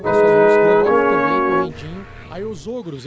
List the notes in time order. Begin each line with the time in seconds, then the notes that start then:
0.00 D#4 G#4 B4
0.08 G#3
0.85 A#3 C#4 C#5
1.30 F#4